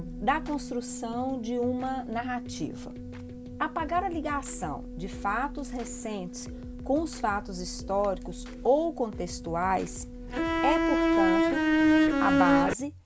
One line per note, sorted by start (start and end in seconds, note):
0.00 10.36 B3
10.36 11.52 E4
11.53 12.10 D#4
12.10 12.68 C#4